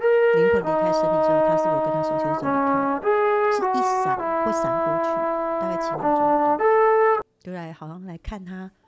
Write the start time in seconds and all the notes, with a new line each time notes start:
0.00 A#4
0.63 D#4
2.41 C#4
3.02 G#4
3.61 F#4
4.18 E4
6.01 D4
6.59 A4